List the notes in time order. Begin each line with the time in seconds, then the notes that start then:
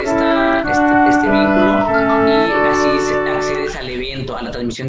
0.00 C#4 E4 A4 E5
0.34 G4
0.62 D4 F#4 F#5
1.24 G3 B4 E5
1.86 A3 C#4 A4
2.47 D3 F#4 D5